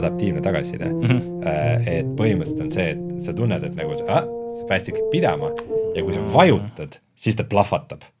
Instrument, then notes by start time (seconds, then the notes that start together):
tuba
0.00 F3
0.81 E3
1.08 F3
1.60 A#2
1.90 C3
2.16 D3
2.45 D#3
2.70 F3
3.78 A#3
4.89 A3
5.38 A#3
5.68 A3
5.95 G3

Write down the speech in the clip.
adaptiivne tagasiside mm, -hmm. et põhimõtteliselt on see, et sa tunned, et nagu see, ah, see päästik läheb pidama ja kui sa vajutad, siis ta plahvatab